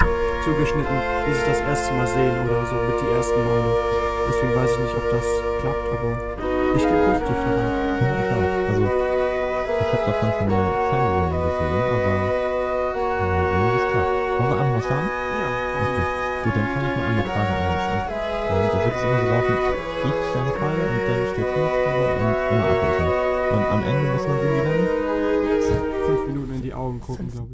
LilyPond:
<<
  \new Staff \with { instrumentName = "flute" } { \time 4/4 \tempo 4 = 73 cis''4 f''2 d''4~ | d''2.~ d''8. dis''16~ | dis''16 f''8 fis''2 dis''4 e''16~ | e''8. fis''4 dis''2 fis''16~ |
fis''2 gis''2~ | gis''4 fis''4 e''4 dis''4 | cis''2 dis''4 e''4 | dis''4 cis''4 b'4 ais'4 | }
  \new Staff \with { instrumentName = "viola" } { \time 4/4 ais'4 c''8 ais'8 c''4 ais'4~ | ais'2.~ ais'8. fis'16~ | fis'16 gis'8 ais'2 b'4~ b'16~ | b'8. cis''4 b'2 cis''16~ |
cis''2 dis''2 | cis''2 b'2~ | b'4 ais'4 b'4 cis''4~ | cis''8 b'4 ais'4 gis'4 g'8 | }
  \new Staff \with { instrumentName = "cello" } { \time 4/4 f'1~ | f'2.~ f'8. dis'16~ | dis'8. cis'4 fis'2 gis'16~ | gis'8. fis'2.~ fis'16~ |
fis'1 | f'4 ais'4 gis'4 fis'4 | gis'4 fis'2.~ | fis'4.~ fis'16 e'16 dis'2 | }
  \new Staff \with { instrumentName = "bassoon" } { \time 4/4 ais4 a2 ais4~ | ais2.~ ais8. b16~ | b8. ais8 gis8 fis4 b4 ais16~ | ais16 gis8 ais4 b2 ais16~ |
ais2 b2 | cis'4 fis4 gis8 ais8 b4 | e4 fis4 b4. ais8 | b4 fis4 gis4 dis4 | }
>>